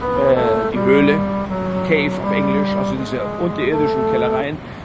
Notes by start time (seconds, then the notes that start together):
0.00 B3
0.34 A3
0.74 G3
1.48 F#3
2.22 G3
2.95 G#3
3.70 A3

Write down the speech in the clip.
äh, die Höhle, Cave auf Englisch, also diese unterirdischen Kellereien,